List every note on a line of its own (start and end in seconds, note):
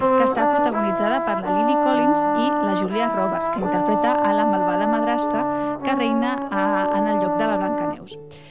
0.00 0.35 C4
0.37 0.72 D4
0.72 1.44 E4
1.44 2.88 D4
2.88 3.61 E4
3.63 5.79 D4
5.79 6.51 C#4
6.51 7.96 D4